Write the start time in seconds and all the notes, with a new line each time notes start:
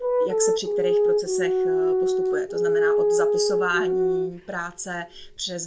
0.00 B4
0.29 A4
0.63 G#4
1.24 F#4
2.48 G#4
3.70 F#4